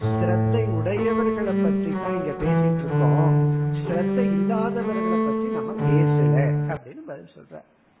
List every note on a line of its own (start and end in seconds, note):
0.00 0.97 A2
0.99 1.45 A3
1.45 1.93 G3
1.93 2.41 F#3
2.43 2.89 E3
2.89 3.86 D3
3.90 4.83 G3
4.83 5.79 A3
5.79 6.76 D3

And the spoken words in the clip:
ஸ்ரத்தை உடையவர்களை பற்றி தான் இங்க பேசிட்டு இருக்கோம். ஸ்ரத்த இல்லாதவர்களை பற்றி நம்ம பேசல அப்படின்னு பதில் சொல்ற.